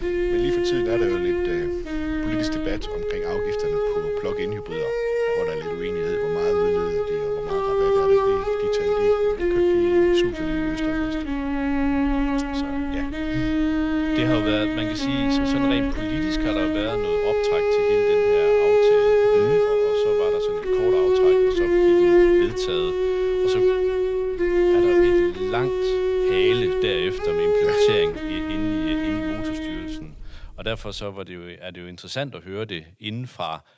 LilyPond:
\new Staff \with { instrumentName = "viola" } { \time 4/4 \tempo 4 = 64 f'2 dis'4 gis'4~ | gis'4 ais'4 gis'2 | g'4 gis'4 f'4 dis'4 | cis'2 dis'2 |
cis'4 dis'4 gis'2~ | gis'2 fis'4 f'4 | fis'2 f'4 fis'4~ | fis'4 gis'4 dis'2 | }